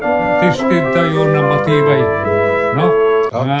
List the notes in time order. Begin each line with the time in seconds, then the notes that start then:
0.00 B3 D4 D5 F5
0.53 C4 C5 E5
0.61 E4
0.84 G4
1.11 G3 B4 D5
1.40 F4
1.65 A3 E4 A4 C5
1.98 D5
2.20 G#3 B4 E5
2.78 A3 A4 C#5